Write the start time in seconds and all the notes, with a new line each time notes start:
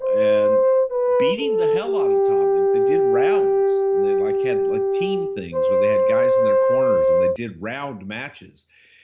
0.00 C5
0.90 B4
1.38 A4
1.84 G4
5.52 C5